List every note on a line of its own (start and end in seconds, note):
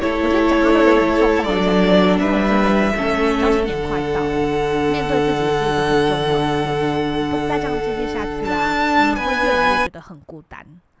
0.00 1.48 A3
0.00 1.46 E4
0.00 2.20 A4
0.00 1.43 C#5
1.43 2.19 F#3
1.43 2.93 D4
1.43 2.16 D5
2.19 2.93 G3
2.19 2.93 B4
2.19 3.64 E5
2.96 3.68 A3
2.96 3.66 C#4
2.96 9.16 A4
3.64 8.44 D3
3.64 9.87 D4
3.64 8.40 F#5
8.44 9.17 D4
8.44 9.15 A5
9.15 9.87 B3
9.15 9.87 B4
9.15 9.87 G#5